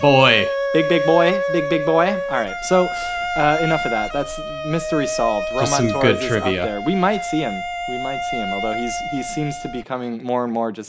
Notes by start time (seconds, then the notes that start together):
0.00 C#5
2.47 F5
4.09 D#5
6.58 F5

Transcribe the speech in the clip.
boy. Big, big boy. Big, big boy. All right. So uh, enough of that. That's mystery solved. Roman Just some Torres good is trivia. up there. We might see him. We might see him, although he's he seems to be coming more and more just